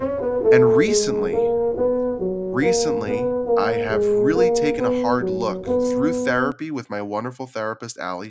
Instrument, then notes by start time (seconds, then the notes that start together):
tuba
0.00 C#4
0.21 B3
0.43 A3
0.86 G#3
1.32 A#3
1.77 B3
2.19 F#3
2.61 A#3
3.07 B3
3.46 A#3
3.90 G#3
4.34 A#3
4.78 B3
5.20 F#3
5.66 B3